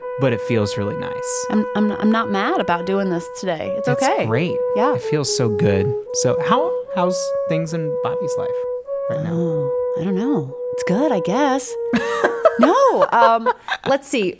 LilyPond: \new Staff \with { instrumentName = "horn" } { \time 4/4 \tempo 4 = 149 b'1~ | b'1~ | b'4 cis''4. a'8 b'4~ | b'8 a'8 gis'2 b'4~ |
b'4 cis''2 b'4~ | b'2 cis''4 b'4~ | b'4 ais'4 b'2~ | b'4 ais'2. | }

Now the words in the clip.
but it feels really nice. I'm, I'm, not, I'm not mad about doing this today. It's okay. It's great. Yeah. It feels so good. So how how's things in Bobbi's life right now? Oh, I don't know. It's good, I guess. no. Um, let's see.